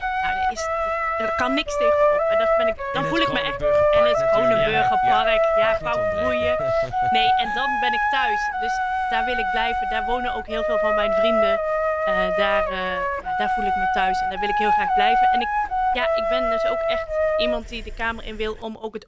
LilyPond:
\new Staff \with { instrumentName = "flute" } { \time 4/4 \tempo 4 = 109 fis''4 e''2 d''4 | e''4 cis''4. d''4 e''8~ | e''8 fis''4 e''4 dis''4. | e''8 fis''4 gis''2 fis''8~ |
fis''2. dis''4 | e''4 dis''2 cis''4 | fis''2 gis''4 fis''4 | gis''8 fis''8 e''2 dis''4 | }